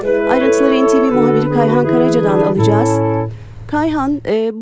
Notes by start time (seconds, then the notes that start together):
0.00 G#3 E4 B4
0.39 A3 C#5
0.77 A4
1.10 D3 F#4 B4
1.48 B3 G#4
1.66 F#4
1.83 E3 E4 G#4
2.20 D4
2.55 A2 C#4 E4 A4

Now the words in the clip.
Ayrıntıları NTV muhabiri Kayhan Karaca'dan alacağız. Kayhan e,